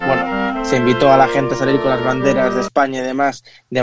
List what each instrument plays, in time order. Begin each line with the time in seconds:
0.00 bassoon F3, clarinet C4, oboe A4, flute F5
0.25 bassoon G3, oboe A#4
0.52 bassoon A3, oboe C5, flute E5
0.80 clarinet F4
1.06 bassoon A#3, flute D5
1.35 oboe A#4
1.63 bassoon A3
2.17 bassoon G3, clarinet G4
2.42 flute D#5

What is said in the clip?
bueno, se invitó a la gente a salir con las banderas de España y demás de